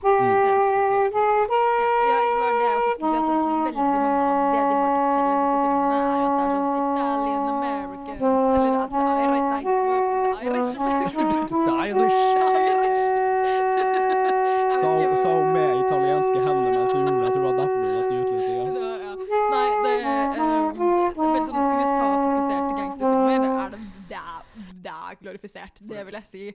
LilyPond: \new Staff \with { instrumentName = "saxophone" } { \time 4/4 \tempo 4 = 81 g'4. gis'8 ais'2 | dis'4 cis'2.~ | cis'2. c'4 | cis'4 fis'4 b8 cis'8 dis'8 e'8 |
fis'1~ | fis'1~ | fis'2 gis'4 cis'8 dis'8 | f'8 dis'8 cis'2 c'4 | }